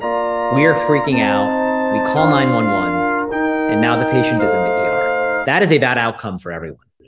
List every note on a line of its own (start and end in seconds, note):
0.00 1.08 A#3
0.00 1.11 F4
0.00 1.10 D5
0.00 1.09 A#5
1.08 2.17 C4
1.08 2.19 D#4
1.08 2.74 C5
1.08 2.16 A5
2.16 3.27 D4
2.16 3.28 F4
2.16 3.25 F5
2.75 4.35 A#4
3.30 4.39 D#4
3.30 5.46 D#4
3.30 4.39 G5
4.35 5.46 A3
4.35 5.45 C5
4.35 5.46 F5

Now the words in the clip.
We are freaking out. We call 911, and now the patient is in the ER. That is a bad outcome for everyone.